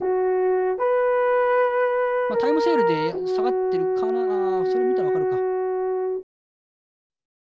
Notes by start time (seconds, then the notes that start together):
0.00 F#4
0.78 B4
2.33 A#4
3.13 F#4